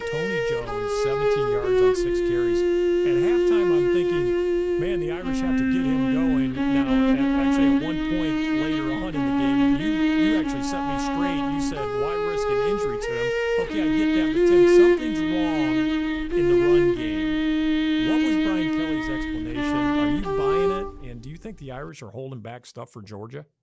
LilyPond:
\new Staff \with { instrumentName = "viola" } { \time 4/4 \tempo 4 = 92 ais'4 gis'4. fis'8 f'4~ | f'1 | c'2 cis'8 c'8 cis'4 | dis'2 cis'4 dis'4 |
cis'2 gis'2 | ais'4 dis'4 f'4 dis'4~ | dis'4 f'4 dis'2~ | dis'2 d'4 g'4 | }